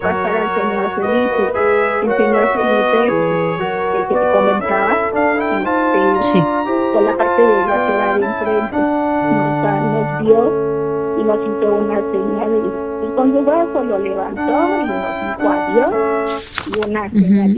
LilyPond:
<<
  \new Staff \with { instrumentName = "trumpet" } { \time 4/4 \tempo 4 = 117 cis''2 dis''4 e''4 | fis''8 e''8 dis''4 cis''2 | d''4 e''4 f''8 g''8 a''4 | ais''2 a''4 g''4 |
a''8 g''8 fis''2. | e''1~ | e''1 | fis''4 g''4 fis''4 e''4 | }
  \new Staff \with { instrumentName = "horn" } { \time 4/4 ais'2 b'2 | cis''4 b'2 ais'4 | b'4 a'2 c''4 | d''4 c''2 d''4 |
a'1~ | a'1~ | a'1~ | a'1 | }
  \new Staff \with { instrumentName = "trombone" } { \time 4/4 fis'2. gis'4 | fis'2 gis'4 fis'4~ | fis'4 e'4 d'8 e'8 f'4~ | f'4 g'4 f'2 |
e'4 d'2. | cis'1~ | cis'1 | d'4 e'4 d'4 cis'4 | }
  \new Staff \with { instrumentName = "tuba" } { \time 4/4 fis2 b8 ais8 gis4 | ais4 b4 e4 fis4 | b4 cis'4 d'4 dis'4 | d'4 e'4 f'4 b4 |
cis'4 d'4 d2 | a1~ | a1 | d'4 cis'4 d'4 a4 | }
>>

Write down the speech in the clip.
pasar al señor Felipe. El señor Felipe, pues el que te comentaba, este, sí. por la parte de la ciudad de enfrente, nos, nos vio y nos hizo una señal de, pues con su brazo lo levantó y nos dijo adiós y una señal